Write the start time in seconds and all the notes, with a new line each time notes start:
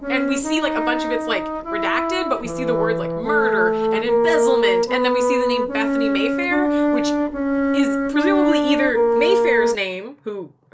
0.00 C#4
0.43 D#4
1.64 E4
2.43 E3
3.23 A3
4.06 A#3
4.86 B3
5.67 C#4
6.49 D4
7.32 C#4
8.12 D4
8.94 A#3